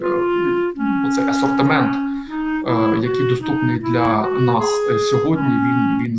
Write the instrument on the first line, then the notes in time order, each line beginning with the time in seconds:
clarinet
0.00 F4
0.73 C#4
2.26 D#4
2.63 E4
3.01 F#4
3.38 D#4
3.80 E4
4.19 F#4
4.56 G#4
5.31 C#4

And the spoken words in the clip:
е, оцей асортимент, е, який доступний для нас сьогодні, він він